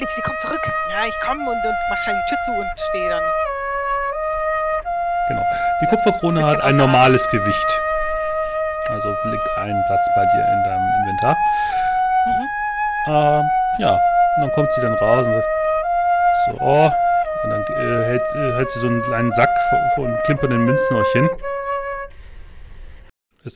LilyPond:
\new Staff \with { instrumentName = "flute" } { \time 4/4 \tempo 4 = 87 dis''2 f''2 | dis''4 cis''4 dis''4 f''4~ | f''4 dis''2.~ | dis''2 f''4. fis''8 |
gis''4 fis''4 gis''4 fis''4 | f''4 dis''2 f''4 | fis''8 f''8 dis''2 cis''4 | f''4 dis''8 cis''8 c''4 cis''4 | }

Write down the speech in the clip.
dich, sie kommt zurück. Ja, ich komme und, und mach schnell die Tür zu und stehe dann. Genau. Die Kupferkrone ja, hat ein normales Gewicht. Also liegt ein Platz bei dir in deinem Inventar. Mhm. Äh, ja, und dann kommt sie dann raus und sagt, so, und dann äh, hält, äh, hält sie so einen kleinen Sack von, von klimpernden Münzen euch hin. Es